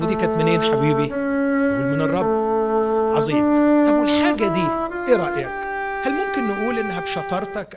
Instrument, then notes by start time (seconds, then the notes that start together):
bassoon
0.00 A3
1.08 C#4
2.19 A3
3.28 D4
4.38 E4
4.89 F4
5.42 G4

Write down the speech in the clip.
ودي كانت منين حبيبي؟ يقول من الرب. عظيم. طب والحاجة دي إيه رأيك؟ هل ممكن نقول إنها بشطارتك